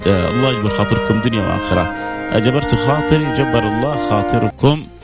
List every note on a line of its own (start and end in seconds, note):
0.00 0.63 G#3
0.00 0.65 G#4
0.00 0.64 C5
0.00 1.60 D#5
0.63 1.28 G3
0.63 1.29 A#4
0.63 1.30 A#4
1.29 1.93 G#3
1.29 2.58 D#4
1.29 1.93 C5
1.60 3.21 F5
1.93 2.59 G#2
1.93 4.50 A#4
2.58 3.21 A#3
2.58 3.22 D4
3.21 3.85 D#4
3.21 3.86 D#4
3.21 3.86 G5
3.89 4.50 D4
3.89 4.50 F4
3.89 4.50 F5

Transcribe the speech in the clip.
آه، الله يجبر خاطركم دنيا وآخرة. جبرت خاطري جبر الله خاطركم.